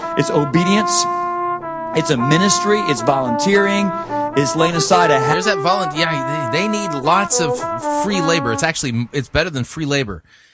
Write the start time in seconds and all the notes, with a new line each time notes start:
0.00 E4
0.54 F4
1.61 E4
2.19 F4
2.98 E4
3.24 D4
3.53 E4
4.08 D4
4.32 E4
4.57 F4
4.73 G4
4.91 A4
5.42 G4
5.67 F#4
5.95 E4
7.04 F4
7.30 B3
7.59 E4
7.81 D4
8.11 C#4